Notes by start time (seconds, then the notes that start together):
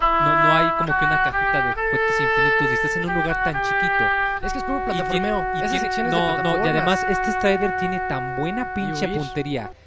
0.00 E4
0.87 F#4
1.32 G4
1.76 A4
3.06 G4
3.28 F#4
3.53 G4
4.40 F#4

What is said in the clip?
no, no hay como que una cajita de cohetes infinitos y estás en un lugar tan chiquito. Es que es puro Y plataformeo. y Esas tiene- secciones no, de no, y además este Strider tiene tan buena pinche puntería.